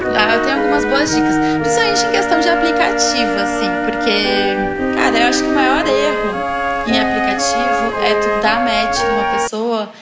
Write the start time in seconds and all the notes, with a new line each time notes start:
0.00 B3 D#4 F#4 D#5
0.29 A#3
0.53 G#3 B4 F5
0.81 F#5
0.90 G#5
1.06 D#3 A#4 F#5
1.58 A#3 D4 F5
4.22 B3 G4 G5
4.76 C4 D#4 D#5
5.81 G#3 G#4 C5
6.31 C#4 C#5 F5
6.86 C4 D#5 F#5
7.36 C#4 C#5 F5
7.91 G#3 C5 D#5
8.43 C#4 C#5 F5
8.95 A#3 A#4 G5